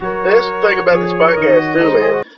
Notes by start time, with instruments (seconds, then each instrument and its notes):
0.00 tuba F#3, trombone F#4, horn A#4, trumpet C#5
0.90 tuba F3, trombone G#4, horn C#5
1.30 tuba D#3, trombone A#4, trumpet D#5
1.55 trombone F#4
1.80 tuba G#3, trombone D#4, horn C5
2.00 trombone G#4
2.12 trombone F#4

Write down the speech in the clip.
And that's the thing about this podcast too, man.